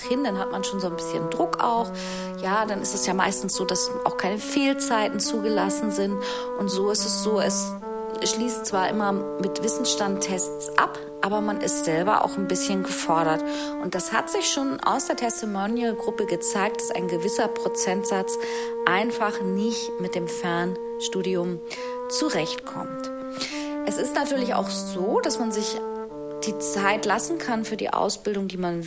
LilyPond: \new Staff \with { instrumentName = "bassoon" } { \time 4/4 \tempo 4 = 69 b4 e4 fis4 b,4 | b4 cis'4 d'4 b4 | g4 a4 d2~ | d4 d'4 cis'4 d'4 |
e'4 f'4 ais2~ | ais1~ | ais4 b4 c'4 d'4 | g4 a4 d2 | }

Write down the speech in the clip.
hin, dann hat man schon so ein bisschen Druck auch. Ja, dann ist es ja meistens so, dass auch keine Fehlzeiten zugelassen sind. Und so ist es so, es schließt zwar immer mit Wissensstandtests ab, aber man ist selber auch ein bisschen gefordert. Und das hat sich schon aus der Testimonial-Gruppe gezeigt, dass ein gewisser Prozentsatz einfach nicht mit dem Fernstudium zurechtkommt. Es ist natürlich auch so, dass man sich die Zeit lassen kann für die Ausbildung, die man